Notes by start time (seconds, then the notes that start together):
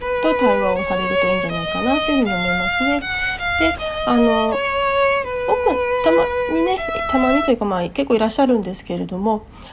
0.00 B4
0.75 C#5
1.49 D#5
2.25 F5
3.01 F#5
3.39 F5
3.78 D#5
4.51 C#5
5.24 B4
6.77 E5